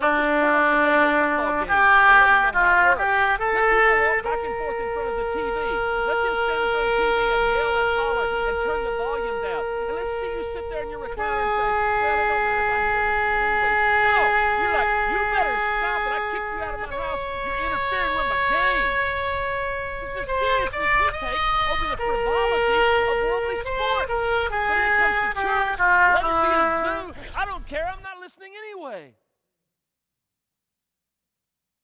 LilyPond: \new Staff \with { instrumentName = "oboe" } { \time 4/4 \tempo 4 = 71 d'2 g'4 f'8 g'8 | a'4 ais'2.~ | ais'1~ | ais'4~ ais'16 gis'2~ gis'8.~ |
gis'1 | cis''1 | c''8 d''8 dis''4 ais'2 | c''8 ais'8 gis'4 g'8 f'8 e'4 | }